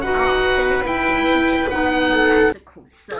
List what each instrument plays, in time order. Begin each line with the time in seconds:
0.00 double bass D#4, clarinet F#4, viola B4, oboe F#5
0.83 clarinet E4, double bass E4, oboe G5
1.70 double bass B3, clarinet D#4, oboe F#5
2.11 viola A4